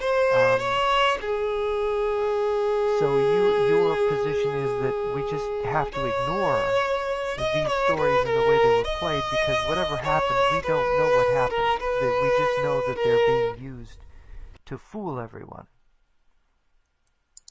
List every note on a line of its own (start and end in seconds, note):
0.00 0.59 C5
0.59 1.17 C#5
1.21 5.91 G#4
5.92 7.37 C#5
7.37 7.67 D#5
7.67 7.96 C#5
7.98 8.25 B4
8.25 8.84 A#4
8.84 10.01 D#5
10.03 10.62 C#5
10.63 11.49 B4
11.49 11.79 A#4
11.80 12.95 B4
12.95 13.54 A#4